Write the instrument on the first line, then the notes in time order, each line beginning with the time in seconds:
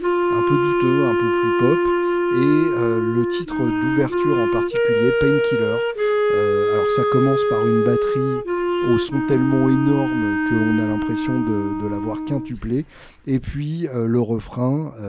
clarinet
0.00 F4
3.45 D#4
4.08 F4
4.70 A#4
5.95 G#4
8.44 F4
9.08 D#4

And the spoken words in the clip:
un peu douteux, un peu plus pop, et le titre d'ouverture en particulier, Painkiller. alors ça commence par une batterie au son tellement énorme qu'on a l'impression de, l'avoir quintuplé. Et puis le refrain